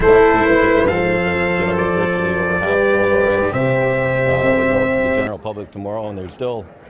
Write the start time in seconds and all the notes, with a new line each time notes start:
0.00 A3 E4 A4 C5
0.45 B4
0.86 F3 A4 C5 F5
1.77 D5
2.63 G3 G4 B4
3.52 C3 C5 E5
4.41 C4